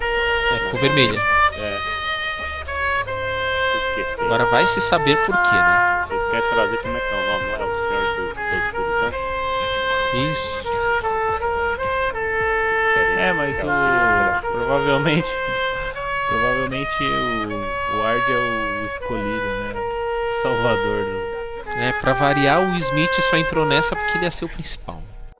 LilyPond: \new Staff \with { instrumentName = "oboe" } { \time 4/4 \tempo 4 = 79 ais'4 c''8 d''8 dis''4. cis''8 | c''4. ais'4 a'8 f'4 | ais'4 c''4 ais'4 gis'8 ais'8 | c''2 ais'8 a'8 ais'8 c''8 |
a'2 f'4 ais'4 | c''4 cis''4 dis''4 cis''4~ | cis''4 b'4 ais'2~ | ais'8 gis'8 g'4 c''4 ais'8 gis'8 | }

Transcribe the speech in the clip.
É, ficou vermelha. É. Por que será? Agora vai se saber por quê, né? Vocês querem trazer como é que é o nome? Não é o Senhor do- da Escuridão? Isso. É, mas queria o provavelmente, provavelmente o o Ard é o escolhido, né? O salvador do. É, pra variar, o Smith só entrou nessa porque ele ia ser o principal. né?